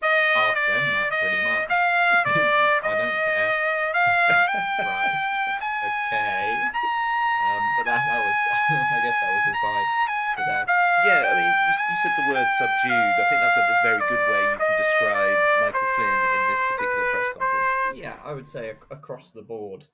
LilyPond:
\new Staff \with { instrumentName = "trumpet" } { \time 4/4 \tempo 4 = 107 dis''4 d''4 dis''4 f''4 | d''4 dis''2 f''4 | g''2 gis''2 | ais''2 gis''2~ |
gis''4 ais''4 gis''8 fis''8 f''4 | g''4 gis''4 g''4 f''4~ | f''4 d''4 dis''4 d''4 | c''2 b'4 c''4 | }